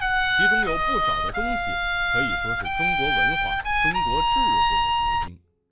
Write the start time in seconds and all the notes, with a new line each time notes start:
0.00 F#5
0.66 D#5
1.33 F5
2.63 G5
3.64 G#5
3.94 A#5